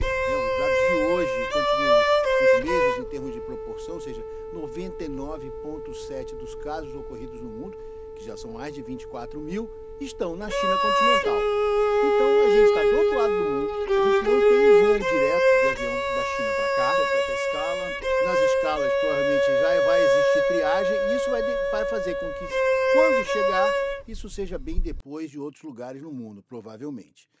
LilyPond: \new Staff \with { instrumentName = "violin" } { \time 4/4 \tempo 4 = 80 c''2 d''4 c''8 b'8 | a'1~ | a'1~ | a'2 cis''4 gis'4~ |
gis'2~ gis'8 g'8 gis'4 | c''4 cis''2. | c''4 cis''2.~ | cis''2 c''4 cis''4 | }